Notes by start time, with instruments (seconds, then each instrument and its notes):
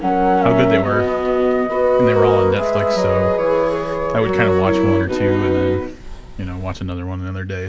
0.00 bassoon F#3, viola C#4, horn A#4, flute F#5
0.42 flute E5
0.83 bassoon B2, viola B3, horn F#4, flute D#5
1.69 bassoon B3, viola F#4, horn B4
2.13 bassoon A#3
2.56 bassoon G#3, viola G#4, flute E5
2.94 bassoon F#3, flute D#5
3.37 bassoon E3, flute C#5
4.22 bassoon F#3, viola F#4, horn A#4
4.65 viola E4
5.07 bassoon B2, viola D#4, horn F#4, flute B4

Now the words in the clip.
how good they were. And they were all on netflix so i would kind of watch one or two and then you know watch another one another day.